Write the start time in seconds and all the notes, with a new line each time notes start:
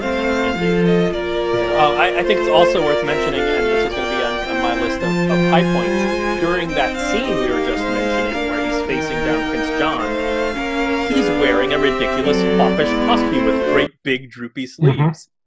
0.00 A3 C4 C5 F5
0.54 F3 F4 A4
0.85 D#5
1.11 A#3 A#4 D5
2.20 A3 C5
2.76 A#3 A#4 D5
3.06 C4 E5
3.34 D4 A4 F5
3.61 A3
3.86 A#3 D5 G5
4.45 C4 E4 C5
4.99 F3 F4 A5
5.29 G5
5.57 G#5
5.83 G3
6.10 G#3
6.39 A#3
6.64 C4 D#4 G5
6.94 D4 F5
7.20 D#4 G4 D#5
7.50 A#3 F5
7.75 G#3 C5
8.31 A#3 D4 A#4
8.87 D#3 D#4 G5
9.42 A#3
9.98 A3 C5 F5
10.53 A#3 C#4 A#4
11.10 B3 D4 G#4
11.40 G4
11.66 C4 E5
12.20 F#3 A4 D5
12.77 G#3 B3 E4
13.31 A3 C4 C5
13.61 D4 F#4